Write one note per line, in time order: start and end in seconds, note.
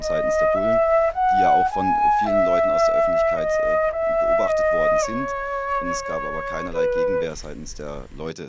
0.00 0.55 D#5
0.55 1.11 E5
1.12 1.68 F#5
1.70 2.25 G#5
2.25 3.35 E5
3.35 3.91 D#5
3.92 4.47 E5
4.47 5.02 D#5
5.02 6.70 C#5
6.72 7.28 B4